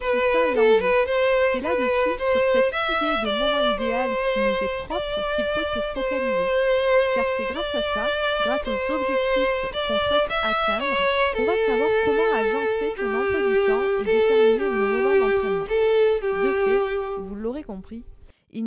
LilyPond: \new Staff \with { instrumentName = "violin" } { \time 4/4 \tempo 4 = 111 b'4 a'8 b'8 c''4 b'4 | c''4 e''4 d''4 c''4~ | c''4 d''2 c''4~ | c''2 d''2 |
c''2 d''4 e''4 | cis''4 a'2. | g'2 a'4 g'4~ | g'4 a'4 g'2 | }